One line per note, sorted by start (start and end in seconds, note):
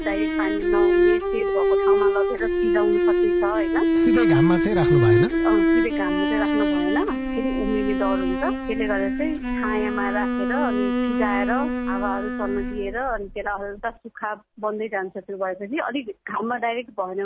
0.00 0.59 D#4
0.61 1.20 F4
1.20 2.37 G4
2.39 3.53 F4
3.53 4.70 E4
4.70 5.28 F4
5.30 5.89 E4
5.89 7.06 D4
7.07 9.42 C4
9.42 12.95 B3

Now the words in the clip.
डाइरेक्ट पानी नहुने सेड भएको ठाउँमा लगेर सिजाउन सकिन्छ होइन? सिधै घाममा चाहिँ राख्नु भएन? सिधै घाममा चाहिँ राख्नु भएन। फेरि उम्रिने डर हुन्छ। त्यसले गर्दा चाहिँ छायामा राखेर अनि फिजाएर हावाहरू चल्न दिएर अनि त्यसलाई हल्का सुक्खा बन्दै जान्छ त्यो भएपछि अलिक घाममा डाइरेक्ट भएन